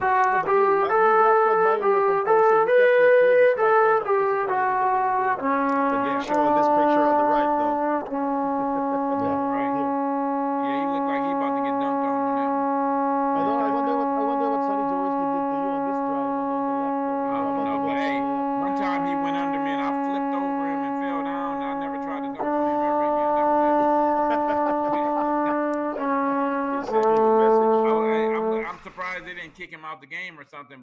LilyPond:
\new Staff \with { instrumentName = "trombone" } { \time 4/4 \tempo 4 = 67 fis'8 g'8 a'4 g'8 a'8 b'4 | a'8 g'8 fis'4 cis'4 d'4~ | d'4 cis'2.~ | cis'1~ |
cis'1~ | cis'1~ | cis'4 d'2.~ | d'4 cis'4 a2 | }